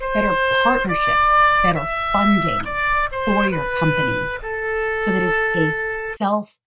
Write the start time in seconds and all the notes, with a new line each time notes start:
0.00 C5
0.88 D5
1.74 E5
2.65 D5
3.11 C5
3.51 B4
4.42 A4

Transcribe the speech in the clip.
better partnerships, better funding for your company so that it's a self